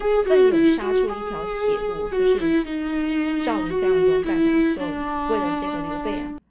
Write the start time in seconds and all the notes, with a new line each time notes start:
0.00 G#4
0.26 F#4
0.51 E4
0.81 F#4
1.08 G#4
2.11 F#4
2.40 E4
2.65 D#4
3.70 F#4
4.24 E4
4.79 D4